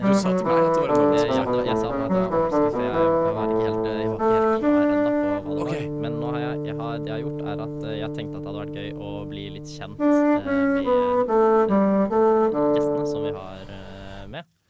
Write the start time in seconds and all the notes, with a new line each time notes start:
0.01 G3
0.22 F#3
0.43 E3
0.87 D3
1.26 C3
1.44 B2
1.65 A2
1.88 C#3
2.08 F#3
2.29 E3
2.50 D3
2.72 B2
2.91 E3
3.33 A2
4.18 A3
4.60 D4
5.41 D3
9.98 D4
10.44 C#4
10.83 B3
11.27 A3
11.68 G3
12.09 A3
12.51 D3